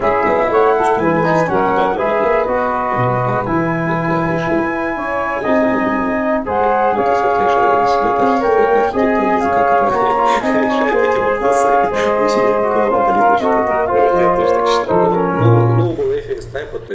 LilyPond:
<<
  \new Staff \with { instrumentName = "flute" } { \time 4/4 \tempo 4 = 121 e''4 fis''4 gis''4 fis''4 | e''4 dis''2 gis''4~ | gis''1~ | gis''4 fis''4 f''2~ |
f''4 g''4 gis''4 f''4 | ais''4 gis''2 f''4 | dis''2 f''4 dis''4 | f''8 dis''8 cis''4 c''8 ais'4. | }
  \new Staff \with { instrumentName = "saxophone" } { \time 4/4 gis'4 cis''8 a'8 b'4 ais'4 | b'1~ | b'2 cis''4 dis''4~ | dis''4 c''4 cis''2~ |
cis''2 dis''4 cis''4~ | cis''4 dis''8 cis''8 c''4 cis''4 | c''2~ c''8 ais'8 a'8 ais'8 | c''4. ais'8 a'4 f'4 | }
  \new Staff \with { instrumentName = "trombone" } { \time 4/4 e'2~ e'8 dis'8 cis'4 | gis'4 fis'2 e'4~ | e'2. dis'4~ | dis'4 gis'2.~ |
gis'4 ais'4 gis'2 | fis'8 f'8 dis'4 gis'2~ | gis'4. fis'8 f'4 fis'4 | f'2 dis'8 cis'4. | }
  \new Staff \with { instrumentName = "tuba" } { \time 4/4 cis'8 b8 a4 e4 fis4 | gis8 ais8 b4 b,4 e4~ | e4 e'4 cis'4 c'4~ | c'4 gis4 cis'2~ |
cis'8 c'8 a8 ais8 c'4 cis'4 | ais4 c'4 ais8 gis8 cis'4 | gis2 cis'4 c'8 ais8 | a8 f8 ais4 f4 ais,4 | }
>>